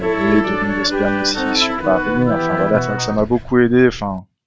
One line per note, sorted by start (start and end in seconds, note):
0.00 0.18 A3
0.00 0.44 E4
0.00 0.91 A4
0.00 0.42 C#5
0.18 0.41 G3
0.42 0.90 F#3
0.42 1.34 D4
0.42 0.65 D5
0.68 0.89 C#5
0.89 1.36 G3
0.89 1.34 G4
0.89 1.34 B4
1.34 1.79 C4
1.34 1.56 D#4
1.34 1.57 F#4
1.34 1.79 A4
1.56 1.79 E4
1.56 1.82 E4
1.79 2.25 D#3
1.79 3.17 B3
1.79 2.25 F#4
1.79 2.25 B4
2.25 2.71 E3
2.25 2.93 E4
2.25 2.72 G4
2.71 3.17 B2
2.71 3.18 F#4
2.96 3.18 D#4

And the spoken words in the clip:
né de don de sperme aussi sur Paris. Enfin voilà, ça m'a beaucoup aidé. Enfin,